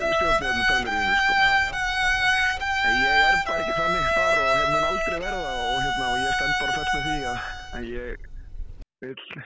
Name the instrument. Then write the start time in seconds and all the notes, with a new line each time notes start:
violin
0.00 E5
0.41 F#5
0.85 G5
1.72 F#5
2.60 G5
3.45 E5
5.21 F#5